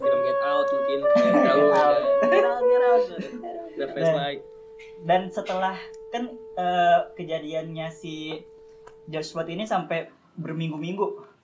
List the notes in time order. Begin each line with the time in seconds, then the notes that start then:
0.00 C#5
1.01 D5
2.02 C#5
2.59 B4
3.09 A4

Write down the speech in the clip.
Film Get Out mungkin kalian tahu Get Out. kan. Get Out, Get Out. The Flashlight. Dan setelah kan eh, kejadiannya si George Floyd ini sampai berminggu-minggu.